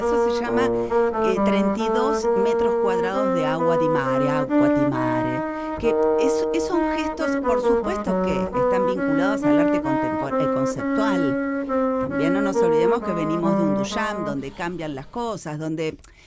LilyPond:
\new Staff \with { instrumentName = "bassoon" } { \time 4/4 \tempo 4 = 134 ais4 ais,4 ais8 a8 g4 | a4 ais2 c'4 | b4 c'4 d'4 dis'4~ | dis'4 dis2 dis'4 |
cis'8 b8 ais8 gis8 fis4 b4 | cis'4 d'4 dis'4 c'4 | cis'2 c'4 cis'4 | ais4 gis4 g4 gis4 | }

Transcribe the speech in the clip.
Eso se llama eh, 32 metros cuadrados de agua di mare, agua di mare, que es, es- son gestos, por supuesto que están vinculados al arte eh, conceptual. También no nos olvidemos que venimos de un Duchamp, donde cambian las cosas, donde